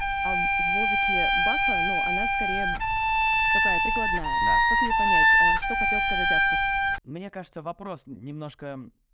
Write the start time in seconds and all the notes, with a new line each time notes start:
0.00 G5
2.79 A5
4.23 A#5
4.89 A5
5.62 G5